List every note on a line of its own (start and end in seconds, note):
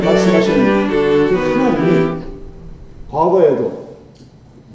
0.00 0.45 F#3
0.00 0.23 F#4
0.00 0.64 A4
0.00 0.23 D5
0.24 0.44 E4
0.24 0.45 C#5
0.44 0.89 G3
0.44 1.32 D4
0.44 0.88 B4
0.64 0.86 G4
0.88 1.31 D3
0.88 1.73 F#4
0.88 1.33 A4
1.31 1.75 D#3
1.31 2.20 B3
1.31 1.77 B4
1.73 2.21 E3
1.73 2.17 E4
1.73 2.23 G4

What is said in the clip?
말씀하신 그 하나님이 과거에도